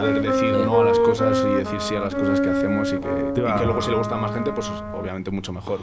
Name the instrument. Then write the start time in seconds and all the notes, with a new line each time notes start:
bassoon
0.00 C#4
0.25 C4
0.70 A#3
1.16 C4
1.63 G#3
2.09 C#4
3.00 C#3
3.49 G#3